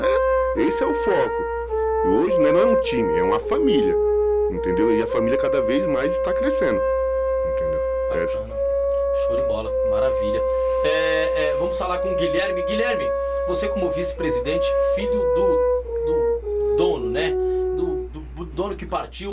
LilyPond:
\new Staff \with { instrumentName = "horn" } { \time 4/4 \tempo 4 = 106 c''4 ais'2 a'4 | c''4 ais'4 gis'2 | ais'4 c''2.~ | c''2. cis''4~ |
cis''4 c''2.~ | c''4 cis''2.~ | cis''4 b'8 cis''4 b'4. | ais'4 gis'4 fis'2 | }